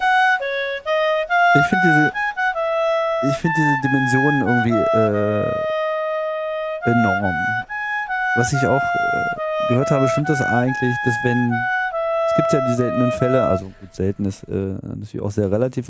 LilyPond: \new Staff \with { instrumentName = "clarinet" } { \time 4/4 \tempo 4 = 141 fis''4 cis''4 dis''4 f''4 | fis''4 gis''8 fis''8 e''2 | a''4 gis''4. fis''8 e''4 | dis''1 |
f''4 fis''4 gis''4 fis''4 | f''2 dis''4 e''4 | fis''4 gis''2 fis''4 | e''2 dis''4 e''4 | }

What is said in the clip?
Ich finde diese, ich finde diese Dimensionen irgendwie äh, enorm. Was ich auch äh, gehört habe, stimmt das eigentlich, dass wenn es gibt ja die seltenen Fälle, also gut, selten ist äh, natürlich auch sehr relativ